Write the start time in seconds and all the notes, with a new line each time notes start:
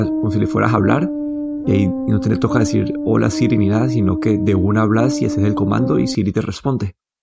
0.00 D#4
0.81 D4
1.64 C4
2.47 D4
3.28 D#4
4.94 D4
5.76 C4